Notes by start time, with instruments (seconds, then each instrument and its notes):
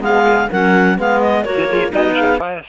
0.00 cello G#3, clarinet B3 F5, horn G#4
0.49 cello F#3, clarinet C#4 F#5, horn A#4
0.97 cello G#3, clarinet B3 F5, horn B4
1.20 clarinet D#5
1.43 cello A#3, clarinet F#4 C#5, horn A#4
1.68 clarinet F4, horn G#4
1.89 cello B3, clarinet D#4 D#5, horn F#4
2.14 horn G#4, clarinet F5